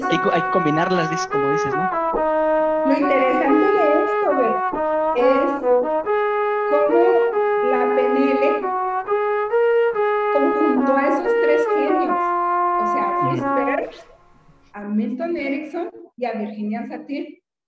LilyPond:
\new Staff \with { instrumentName = "trombone" } { \time 4/4 \tempo 4 = 139 fis'2. gis'4 | fis'8 e'8 dis'2 fis'4 | gis'2 fis'4 dis'4 | cis'4 b8 dis'8 gis'2 |
ais'4 gis'2. | fis'4 gis'4 ais'4 gis'4~ | gis'4 cis'4 ais'4 gis'8 fis'8 | f'2. cis'4 | }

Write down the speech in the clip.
hay, que combinarlas, como dices, ¿no? Lo interesante de esto, ver, es cómo la PNL conjuntó a esos tres genios o sea, a Fritz Perls, a Milton Erickson y a Virginia Satir.